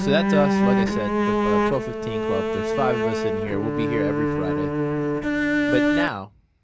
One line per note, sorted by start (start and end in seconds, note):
0.00 0.87 G3
0.89 1.73 G#3
1.73 3.47 A3
3.50 5.22 D3
5.22 6.08 D4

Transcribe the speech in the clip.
so that's us. Like I said, the uh, twelve fifteen club. There's five of us in here. We'll be here every Friday. But now